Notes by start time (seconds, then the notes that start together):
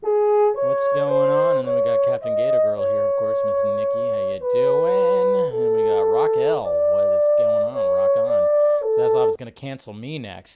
0.03 G#4
0.55 C#5
1.08 C5
1.63 C#5
2.21 D#5
2.76 C#5
4.40 B4
5.50 A4
6.63 D5
7.72 C#5
8.27 D5
8.81 A4